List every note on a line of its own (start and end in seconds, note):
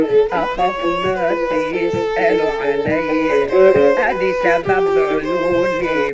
0.00 0.29 A4
0.29 0.57 B4
0.57 1.15 C#5
1.15 1.73 B4
1.73 2.89 A4
2.89 3.48 B4
3.48 4.07 C5
4.10 4.63 B4
4.63 5.22 G4
5.24 5.82 C5
5.82 6.09 B4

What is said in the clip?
أخاف ناس يسألوا علي. أدي سبب عيوني